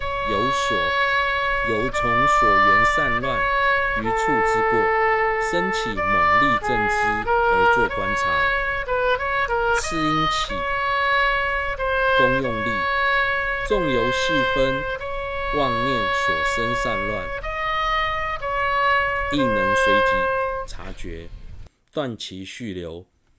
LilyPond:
\new Staff \with { instrumentName = "oboe" } { \time 4/4 \tempo 4 = 93 cis''2. d''4~ | d''4 cis''4~ cis''16 a'4.~ a'16~ | a'4~ a'16 d''4 gis'4 ais'8.~ | ais'16 cis''4. b'8 cis''8 ais'8 dis''8.~ |
dis''16 cis''2 c''4 cis''8.~ | cis''4~ cis''16 c''2 cis''8.~ | cis''2. dis''4~ | dis''8 cis''4. c''2 | }